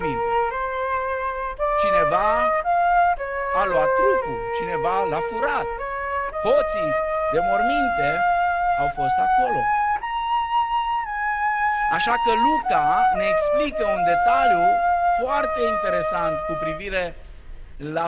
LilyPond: \new Staff \with { instrumentName = "flute" } { \time 4/4 \tempo 4 = 114 ais'4 c''2 d''4 | dis''4 f''4 cis''4 c''4 | ais'2. cis''4 | dis''2 f''2~ |
f''4 fis''4 gis''4 ais''4~ | ais''4 gis''2 ais''4 | fis''4 dis''8 d''8 dis''8 f''4.~ | f''4 dis''2. | }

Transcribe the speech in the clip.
minte? Cineva a luat trupul, cineva l-a furat. Hoții de morminte au fost acolo. Așa că Luca ne explică un detaliu foarte interesant cu privire la